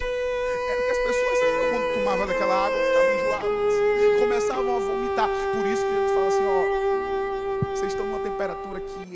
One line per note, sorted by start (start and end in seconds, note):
0.00 2.26 B4
2.26 3.40 C5
3.40 4.53 G#4
4.54 9.04 G4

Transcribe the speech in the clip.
Era o que as pessoas tinham quando tomavam daquela água, ficavam enjoadas, começavam a vomitar. Por isso que Jesus fala assim: ó, vocês estão numa temperatura que